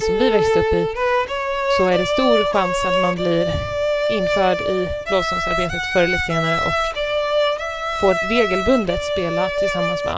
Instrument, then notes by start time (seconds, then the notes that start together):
violin
0.00 A4
0.94 B4
1.28 C#5
1.91 D5
2.53 C#5
3.16 D5
5.05 E5
5.68 F#5
6.29 E5
6.95 D5
7.58 E5
8.88 D5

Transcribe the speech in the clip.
som vi växte upp i så är det stor chans att man blir införd i lovsångsarbetet förr eller senare och får regelbundet spela tillsammans med